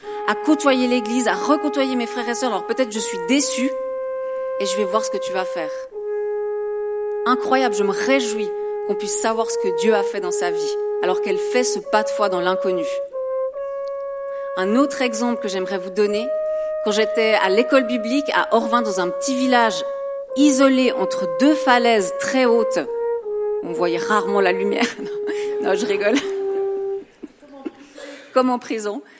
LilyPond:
\new Staff \with { instrumentName = "horn" } { \time 4/4 \tempo 4 = 71 gis'2.~ gis'8 ais'8 | c''2. gis'4~ | gis'2. ais'4 | gis'2 cis''4. c''8 |
cis''2. dis''4~ | dis''2 cis''2 | c''2 cis''8 c''8 ais'8 gis'8 | ais'4. gis'4. g'4 | }